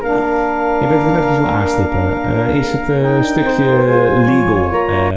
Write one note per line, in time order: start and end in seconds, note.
0.00 3.00 A#3
0.00 2.98 D4
0.00 3.40 A#4
0.00 3.00 F5
2.98 3.84 D#4
2.98 3.22 D#4
2.98 3.85 G5
3.22 3.40 D4
3.40 3.61 C4
3.40 4.26 C5
3.68 3.85 A#3
3.85 4.06 G#3
3.85 5.11 F4
3.85 4.70 G#5
4.06 4.27 G3
4.26 4.70 F3
4.26 5.11 C#5
4.71 5.11 A#3
4.71 5.11 A#5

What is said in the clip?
Ja. Ik wil het nog even wil aanstippen. Eh, is het eh, stukje legal eh,